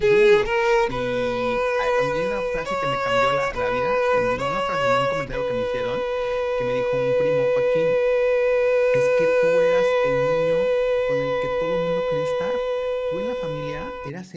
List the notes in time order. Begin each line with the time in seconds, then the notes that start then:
0.00 G#4
0.45 A#4
0.91 B4
2.65 C#5
3.54 B4
4.38 C#5
5.32 B4